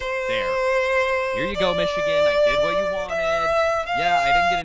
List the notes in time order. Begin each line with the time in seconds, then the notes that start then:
0.00 C5
1.54 D5
3.09 E5
3.86 F5